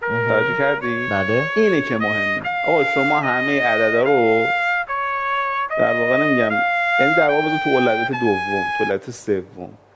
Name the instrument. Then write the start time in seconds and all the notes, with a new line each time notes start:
trumpet
0.01 A#4
0.81 C#5
1.99 D#5
2.43 F5
3.22 D#5
4.05 F5
4.87 C#5
5.69 D#5
6.50 F5
7.28 G5
8.12 G#5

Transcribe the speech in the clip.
توجه کردی؟ بله. اینه که مهمه. آقا شما همه عددا رو در واقع نمیگم یعنی در واقع بذار تو اولویت دوم تو اولویت سوم.